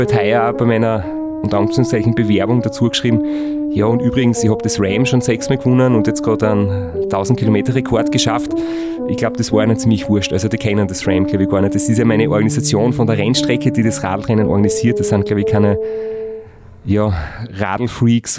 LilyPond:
\new Staff \with { instrumentName = "tuba" } { \time 4/4 \tempo 4 = 117 gis4 cis'4 dis'4 e'4~ | e'4 cis'4 d'4. b8~ | b8 ais4 b4 cis'4 d'8~ | d'8 b4 g4 c'4 d'8~ |
d'8 e'4 b4 c'4 cis'8~ | cis'4. d'2 d8~ | d2 d'4 cis'4 | b8 a8 gis4 a2 | }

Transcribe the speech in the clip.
halt heuer auch bei meiner unter Anführungszeichen Bewerbung dazu geschrieben, ja und übrigens, ich habe das RAM schon sechsmal gewonnen und jetzt gerade einen 1000 Kilometer Rekord geschafft. Ich glaube, das war ihnen ziemlich wurscht. Also die kennen das RAM, glaube ich, gar nicht. Das ist ja meine Organisation von der Rennstrecke, die das Radrennen organisiert. Das sind, glaube ich, keine ja, Radlfreaks